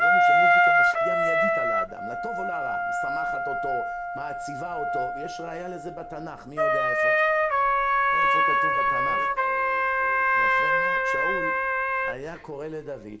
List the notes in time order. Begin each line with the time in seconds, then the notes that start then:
0.00 F5
0.94 E5
1.87 F5
6.56 D#5
7.50 C#5
9.37 C5